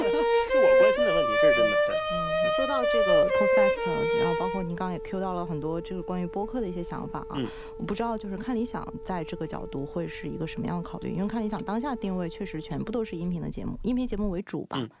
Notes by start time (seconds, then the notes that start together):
0.00 A#4
0.49 C5
0.95 D5
1.89 D#5
2.82 D5
3.29 C5
3.75 A#4
4.68 A4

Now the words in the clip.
是我关心的问题，这是真的。对，嗯，说到这个 Podcast，然后包括您刚刚也 Q 到了很多这个关于播客的一些想法啊。我不知道就是看理想在这个角度会是一个什么样的考虑，因为看理想当下定位确实全部都是音频的节目，音频节目为主吧？